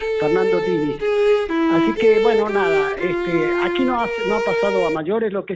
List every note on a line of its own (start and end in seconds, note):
0.00 0.99 A4
0.99 1.49 G#4
1.49 1.95 E4
1.95 2.45 A4
2.47 2.97 G4
2.99 3.98 F4
3.98 4.97 A#4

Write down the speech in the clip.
Fernando Diniz. Así que bueno, nada, este, aquí no ha, no ha pasado a mayores, lo que